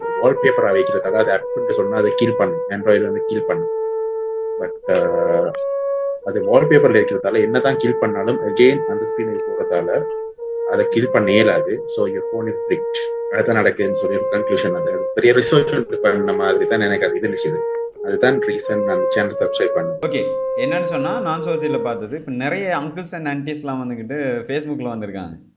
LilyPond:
\new Staff \with { instrumentName = "horn" } { \time 4/4 \tempo 4 = 87 ais'8 b'8 cis''8 ais'8 b'2 | a'2. b'4 | cis''4 b'4. a'4.~ | a'2. ais'4 |
c''4 ais'2. | c''2 ais'4 gis'4~ | gis'4 ais'4 gis'4 c''4 | cis''4 c''2 ais'4 | }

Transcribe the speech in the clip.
வால்பேப்பரா வைக்கிறதால அது அட்மிட்டு சொன்னா அதை கீல் பண்ணும். ஆண்ட்ராய்டு வந்து கீல் பண்ணும். பட் uh, அது வால்பேப்பர்ல இருக்கிறதால என்னதான் கீல் பண்ணாலும் அகெயின் அந்த ஸ்கிரீனுக்கு போறதால அதை கீல் பண்ண இயலாது. So your phone is bricked அதுதான் நடக்குதுன்னு சொல்லி ஒரு கன்க்ளூஷன் அது. அது பெரிய ரிசர்ச் பண்ண மாதிரி தான் எனக்கு அது இருந்துச்சு அதுதான் ரீசன் அந்த சேனல் சப்ஸ்கிரைப் பண்ணேன். ஓகே என்னன்னு சொன்னால் நான் சோசியலில் பார்த்தது. இப்போ நிறைய அங்கிள்ஸ் அண்ட் ஆன்டிஸ்லாம் வந்துக்கிட்டு ஃபேஸ்புக்கில் வந்திருக்காங்க.